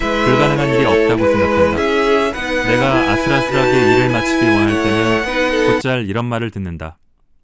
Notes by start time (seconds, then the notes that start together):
0.00 G#3 E4 B4 E5
0.56 A3 A4 C#5
1.18 G#3 B4
1.75 C#4 G#4 E5
2.31 B3 D#4 B4 F#5
2.90 E4 G#5
3.49 D#4 F#4 A5
4.07 E4 G#5
4.67 A3 C#5 F#5
5.24 B3 D#4 B4
5.50 A4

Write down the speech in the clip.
불가능한 일이 없다고 생각한다. 내가 아슬아슬하게 일을 마치길 원할 때면 곧잘 이런 말을 듣는다.